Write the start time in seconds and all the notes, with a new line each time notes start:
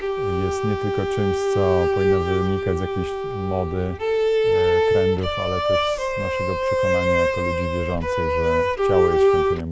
0.00 G4
3.98 A4
5.22 D5
5.97 C5
8.01 B4
8.77 G4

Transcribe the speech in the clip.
jest nie tylko czymś, co powinno wynikać z jakiejś mody, e, trendów, ale też z naszego przekonania jako ludzi wierzących, że ciało jest świątynią